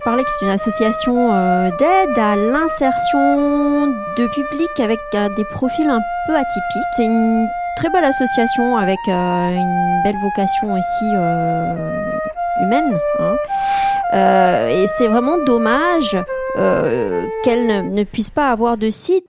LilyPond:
\new Staff \with { instrumentName = "flute" } { \time 4/4 \tempo 4 = 107 d''4 dis''4 f''4 d''4~ | d''8 dis''8 f''4 d''2~ | d''2 f''2~ | f''2 g''2 |
ais''4 g''4 gis''8 g''8 f''4~ | f''4 dis''4 f''4 d''4 | g''4 f''4 dis''4 d''4~ | d''4 c''4 ais'8 a'4. | }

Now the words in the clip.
parlais, qui est une association euh, d'aide à l'insertion de public avec euh, des profils un peu atypiques. C'est une très belle association avec euh, une belle vocation aussi humaine. Hein. et c'est vraiment dommage qu'elle ne, ne, puisse pas avoir de site